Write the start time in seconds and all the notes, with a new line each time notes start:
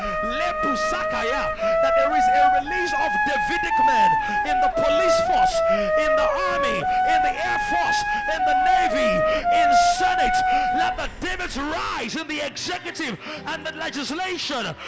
0.00 D#5
1.57 E5
2.09 F#5
2.65 G#5
3.68 A5
4.19 G#5
4.45 F#5
4.72 E5
5.24 F#5
5.51 E5
5.76 D#5
6.28 C#5
6.80 F#5
7.33 G#5
8.36 F#5
8.87 D#5
9.42 F5
9.94 F#5